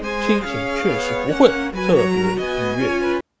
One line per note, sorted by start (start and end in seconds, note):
0.00 0.43 G#3
0.00 1.28 G#4
0.00 0.44 C5
0.00 0.41 G#5
0.41 0.85 C#4
0.41 1.72 C#5
0.41 1.26 F5
0.85 1.28 B3
1.28 1.72 A#3
1.28 1.71 C#4
1.28 1.71 F#5
1.72 2.36 F#3
1.72 2.80 F#4
1.72 1.91 B4
1.72 1.95 G#5
1.91 2.13 C#5
1.91 2.38 A#5
2.15 2.37 A#4
2.37 2.78 B3
2.37 2.80 D#5
2.37 3.21 G#5
2.78 3.21 C#4
2.78 3.21 F4
2.78 3.01 C#5
3.01 3.21 B4